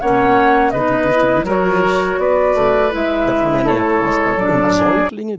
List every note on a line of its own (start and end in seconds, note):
0.00 0.73 A#3
0.00 0.74 C#4
0.00 0.72 C#5
0.00 0.70 F#5
0.70 1.43 B3
0.70 1.11 D#4
0.70 1.45 B4
0.70 1.43 D#5
1.11 1.46 E4
1.43 2.16 F#3
1.43 2.90 F#4
1.43 2.18 A#4
1.43 2.19 C#5
2.18 2.54 B3
2.18 3.65 B4
2.18 2.92 D5
2.54 2.91 A3
2.90 3.63 G#3
2.90 4.36 E4
2.90 3.68 E5
3.63 4.00 A3
3.63 4.75 A4
3.63 4.38 C#5
4.03 4.36 G#3
4.36 5.09 F#3
4.36 5.09 D4
4.36 5.09 D5
4.77 5.09 G#4